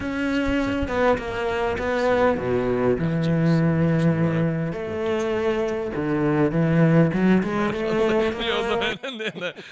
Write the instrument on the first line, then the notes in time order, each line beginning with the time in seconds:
cello
0.00 C#4
0.87 B3
1.17 A#3
1.78 B3
2.37 B2
2.98 E3
4.72 A3
5.95 D3
6.51 E3
7.13 F#3
7.43 G#3
7.72 A3
8.32 A#3